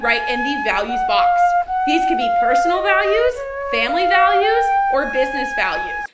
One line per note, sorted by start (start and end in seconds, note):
0.00 0.83 G#5
0.86 1.08 F#5
1.08 1.63 F5
1.65 2.20 F#5
2.20 2.74 F5
2.74 3.29 D#5
3.35 3.87 C#5
3.87 4.41 F5
4.41 4.96 G5
4.96 6.06 G#5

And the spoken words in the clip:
write in the values box. These could be personal values, family values, or business values.